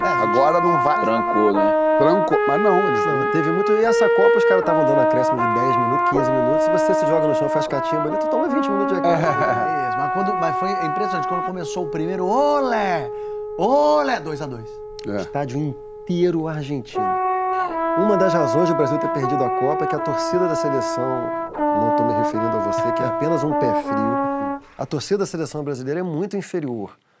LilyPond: \new Staff \with { instrumentName = "trombone" } { \time 4/4 \tempo 4 = 78 f'2 dis'4 gis'4~ | gis'4 ais'4 dis'4 f'4 | dis'2 e'8 dis'8 cis'4 | fis'2. gis'4~ |
gis'1~ | gis'2 fis'4 e'4~ | e'4 fis'4 e'2 | d'4 e'4. d'8 cis'4 | }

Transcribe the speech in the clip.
É, não Agora não como, vai. Trancou, né? Trancou. Mas não, eles Não, não. teve muito. E essa Copa, os caras estavam dando acréscimo de 10 minutos, 15 minutos. Se você se joga no chão, faz catimba ali, tu toma 20 minutos de acréscimo. É Isso, mas, quando, mas foi impressionante. Quando começou o primeiro, olé! Olé! 2 a 2 É. Estádio inteiro argentino. Uma das razões do Brasil ter perdido a Copa é que a torcida da seleção, não estou me referindo a você, que é apenas um pé frio, a torcida da seleção brasileira é muito inferior